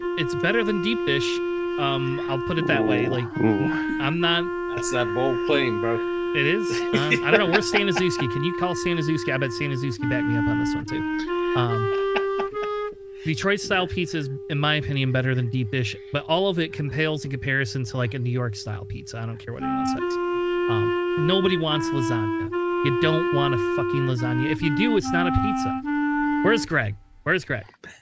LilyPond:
\new Staff \with { instrumentName = "clarinet" } { \time 4/4 \tempo 4 = 72 f'1 | dis'4 f'2.~ | f'1 | d'4 dis'8 f'8 g'4 gis'8 g'8~ |
g'1~ | g'2.~ g'8 c'8 | f'2 e'4 f'4~ | f'4 dis'8 d'8 c'4 d'4 | }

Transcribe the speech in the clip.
it's better than deep dish. Um, I'll put it that way. Like ooh. I'm not That's that bold claim, bro. It is. Um, I don't know. Where's Staniszewski? Can you call Staniszewski? I bet Staniszewski back me up on this one too. Um, Detroit style pizza is, in my opinion, better than deep dish, but all of it compales in comparison to like a New York style pizza. I don't care what anyone says. Um, nobody wants lasagna. You don't want a fucking lasagna. If you do, it's not a pizza. Where's Greg? Where's Greg?